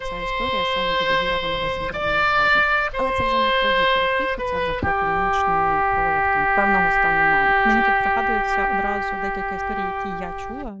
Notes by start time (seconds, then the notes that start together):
0.00 C5
1.93 D5
2.93 C5
4.38 B4
4.82 G4